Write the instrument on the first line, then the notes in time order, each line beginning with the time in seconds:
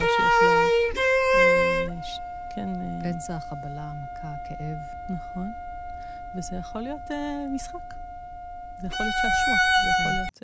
violin
0.00 A#4
0.95 C5
1.88 F5
8.92 F#5